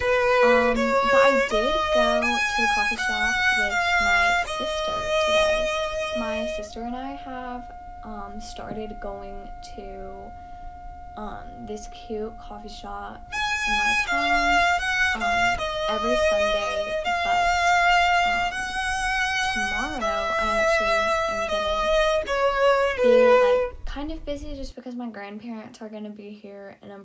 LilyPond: \new Staff \with { instrumentName = "violin" } { \time 4/4 \tempo 4 = 81 b'4 cis''4 dis''4 gis''4 | fis''4 f''4 dis''2~ | dis''4 f''2.~ | f''1~ |
f''2 gis''4 f''4 | fis''8 f''8 dis''2 f''4~ | f''4 fis''2 e''4~ | e''4 dis''4 cis''4 b'4 | }